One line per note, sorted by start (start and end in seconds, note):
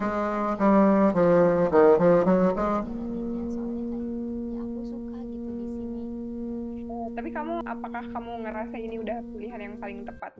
0.00 0.56 G#3
0.58 1.13 G3
1.13 1.70 F3
1.71 1.98 D#3
1.98 2.24 F3
2.24 2.53 F#3
2.56 2.81 G#3
2.81 10.17 A#3